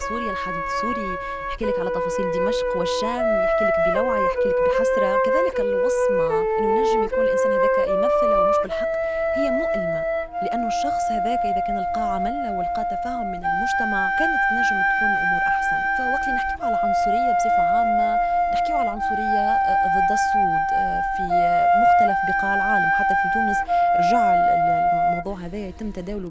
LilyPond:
\new Staff \with { instrumentName = "flute" } { \time 4/4 \tempo 4 = 76 cis''2 b'2 | e''4 c''8 b'8 c''4 b'4 | a'4 c''4 d''4 e''4~ | e''4 f''2.~ |
f''4 g''2.~ | g''4 f''2. | g''2. f''4 | g''2 f''2 | }